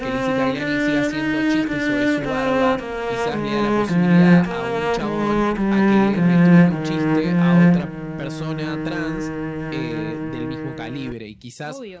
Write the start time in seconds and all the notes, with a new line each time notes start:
0.00 C4
0.58 D4
1.11 D#4
1.67 D4
2.24 C4
2.79 A#3
3.32 G#3
3.88 F3
4.44 A#3
5.00 G#3
5.57 G3
6.16 F3
6.71 D#3
7.23 F3
7.81 D#3